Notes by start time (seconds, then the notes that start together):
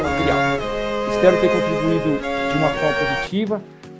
0.00 C#3 G#4 F5
0.06 C#5
0.58 G#3 C5 D#5
2.19 C#4 C#5 F5
2.74 A#3 A#4 G5